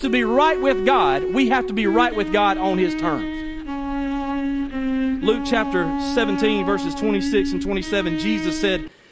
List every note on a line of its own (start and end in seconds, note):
0.02 1.83 F#4
1.83 2.09 E4
2.11 3.65 D#4
3.65 4.70 C#4
4.71 5.21 C4
5.21 7.81 C#4
7.81 8.85 D#4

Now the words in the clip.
to be right with God, we have to be right with God on his terms. Luke chapter 17, verses 26 and 27, Jesus said,